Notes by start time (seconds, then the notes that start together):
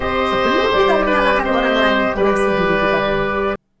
0.00 C4 G4 C5 D#5
0.71 G3 D5
1.05 B4
1.44 C4 C5 D#5
2.15 G3 B4 D5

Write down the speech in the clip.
Sebelum kita menyalahkan orang lain, koreksi diri kita dulu.